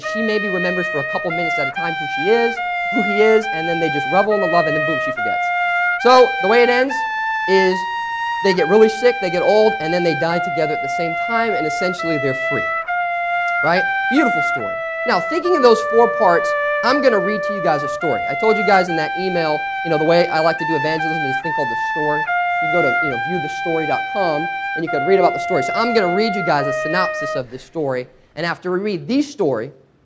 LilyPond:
\new Staff \with { instrumentName = "trumpet" } { \time 4/4 \tempo 4 = 70 dis''4. f''8 g''4 f''4 | g''4 dis''4 f''4 g''4 | a''4 ais''4 g''2 | f''2 e''4 f''4 |
g''8 f''8 e''4 d''2~ | d''4 f''4 g''2 | a''8 g''8 a''4 f''4 g''4~ | g''4 f''2 dis''4 | }